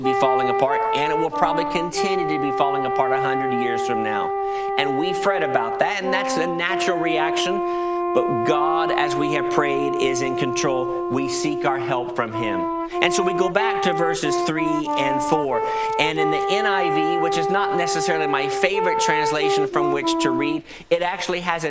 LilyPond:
\new Staff \with { instrumentName = "saxophone" } { \time 4/4 \tempo 4 = 93 g'4 a'4 d'4 g'4~ | g'1~ | g'4~ g'16 c'4 f'4.~ f'16~ | f'1~ |
f'2. e'4 | f'4 g'4 f'8 e'8 d'4 | a'4 g'2.~ | g'4 a'4 g'8 f'8 e'4 | }